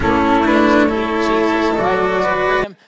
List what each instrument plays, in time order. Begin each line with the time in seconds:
0.00 double bass A3, cello C#4, violin E4, flute A4
0.44 cello D4, flute B4
0.84 cello E4, violin A4, flute C#5
1.77 double bass F#3, cello F#4, flute D5
2.22 violin B4